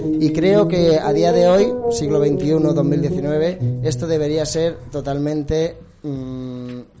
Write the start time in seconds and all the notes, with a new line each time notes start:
0.00 D#3
0.49 E3
0.77 F#3
1.03 G#3
1.27 A#3
1.57 B3
1.81 A#3
2.04 G#3
2.31 F#3
2.57 E3
3.08 F#3
3.59 B2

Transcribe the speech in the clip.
y creo que a día de hoy, siglo XXI, 2019, esto debería ser totalmente, mm,